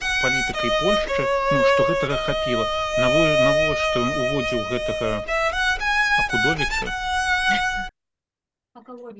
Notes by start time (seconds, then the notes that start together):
0.00 F#5
0.53 D#5
1.07 C#5
2.09 D#5
5.27 E5
5.52 F#5
5.79 G#5
6.29 F#5
6.58 G#5
6.70 A5
6.85 F#5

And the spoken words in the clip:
з палітыкай польшчы ну што гэтага хапіла. Наво навошта ён уводзіў гэтага акудовіча